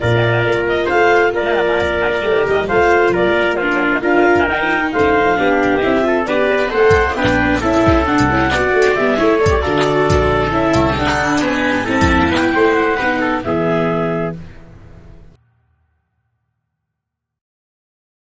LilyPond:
<<
  \new Staff \with { instrumentName = "clarinet" } { \time 4/4 \tempo 4 = 134 d''4. dis''8 f''4 d''4~ | d''4. dis''8 f''4 d''4 | ais'4 f''4 g''4 f''4~ | f''4 e''4 d''4 fis''4 |
g''4 e''4 fis''2 | e''4 d''2~ d''8 e''8~ | e''8 fis''4 gis''4 a''4 g''8~ | g''8 fis''4. e''2 | }
  \new Staff \with { instrumentName = "trumpet" } { \time 4/4 ais'2 c''4 ais'4~ | ais'2 c''4 ais'4 | f'4 ais'2 c''4 | g'4. a'8 b'4 c''4 |
b'4 a'2 d''4~ | d''8 cis''4 a'2~ a'8~ | a'4. b'4 a'4 b'8 | c''4 b'8 a'8 gis'2 | }
  \new Staff \with { instrumentName = "viola" } { \time 4/4 f'1~ | f'4 g'4 f'2 | d'4 f'4 dis'2 | d'4 e'8 f'8 g'4 a'4 |
d'4 e'4 d'8 e'8 fis'4 | b8 e'8 a'16 g'16 fis'2 e'8~ | e'8 d'2 e'4.~ | e'4 dis'4 b2 | }
  \new Staff \with { instrumentName = "tuba" } { \time 4/4 ais,4 ais4 a4 ais4~ | ais4 a8 g8 a4 ais4~ | ais4 d'4 dis'4 a4 | b4 c'4 b4 a4 |
b4 cis'4 d'8 cis'8 b8 a8 | g8 a4 d2 cis'8~ | cis'8 d'4 b4 c'4 b8 | a4 b4 e2 | }
>>